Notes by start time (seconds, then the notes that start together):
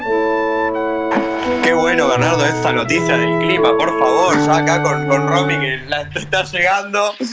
0.00 A3 E4 C#5 A5
0.74 F#5
1.43 B3 B4
2.14 B2 D#4
2.50 A4
2.84 E3 E4 G#4 E5
3.55 A3 A4 C#5
4.27 D3 D4 F#5
5.00 C#4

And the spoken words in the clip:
Qué bueno, Bernardo, esta noticia del clima, por favor, ya acá con, con Romy, que la está llegando,